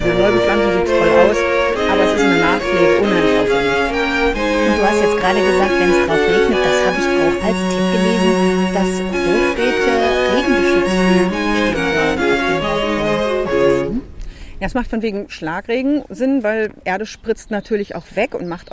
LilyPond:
<<
  \new Staff \with { instrumentName = "violin" } { \time 4/4 \tempo 4 = 138 d''2 c''4 cis''4 | dis''4 f''4 cis''4 dis''4 | f''4 g''4 gis''2 | ais''4 gis''4 fis''4 gis''4~ |
gis''4 ais''2.~ | ais''4 gis''4 fis''4 gis''4~ | gis''4 ais''4 gis''4 fis''4 | f''4 dis''2 cis''4 | }
  \new Staff \with { instrumentName = "violin" } { \time 4/4 ais'2 c''4 ais'4 | gis'2 ais'4 gis'4~ | gis'4 ais'4 c''4 cis''4~ | cis''4. b'8 a'4 d''4 |
cis''1~ | cis''4. b'8 ais'4 dis''4 | cis''2~ cis''8 c''8 ais'4 | gis'8 cis''4. c''4 gis'4 | }
  \new Staff \with { instrumentName = "viola" } { \time 4/4 f'1 | dis'4 cis'8 dis'8 f'4 dis'4 | cis'2 dis'4 gis'4 | fis'4 f'4 fis'2 |
f'4 fis'2.~ | fis'4 f'4 fis'2 | f'4 fis'8 f'8 dis'4 cis'8 dis'8 | f'8 fis'8 gis'8 dis'8 gis'8 fis'8 f'4 | }
  \new Staff \with { instrumentName = "cello" } { \time 4/4 ais,4 ais4 a4 ais4 | c'4 cis'8 c'8 ais4 c'4 | cis'4 ais4 gis2 | ais8 b8 cis'4 d'8 cis'8 b4 |
cis'4 fis2.~ | fis4 cis'4 dis'8 cis'8 b4 | cis'4 fis4 gis4 ais8 c'8 | cis'4 gis2 cis4 | }
>>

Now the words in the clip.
In der Neubepflanzung sieht es toll aus, aber es ist in der Nachpflege unheimlich aufwendig. Und du hast jetzt gerade gesagt, wenn es drauf regnet, das habe ich auch als Tipp gelesen, dass Hochbeete regengeschützt stehen sollen auf dem Balkon. Macht das Sinn? Ja, es macht von wegen Schlagregen Sinn, weil Erde spritzt natürlich auch weg und macht